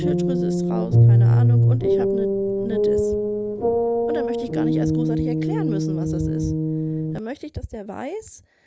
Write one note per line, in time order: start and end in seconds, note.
0.00 0.90 F3
0.91 1.81 A#2
1.83 2.69 G3
2.69 3.59 G#3
3.61 4.48 A#3
4.48 7.17 D#3